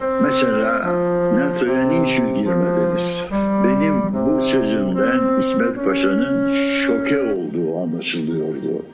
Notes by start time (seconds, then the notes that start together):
0.00 C4
0.82 F3
1.64 C3
2.44 F3
3.30 G3
4.11 C3
4.93 C4
5.74 C#4